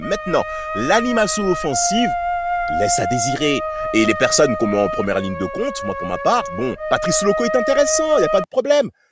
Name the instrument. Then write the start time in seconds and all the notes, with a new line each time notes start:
flute
0.00 D#5
1.70 F5
3.37 D#5
5.09 C#5
6.76 D#5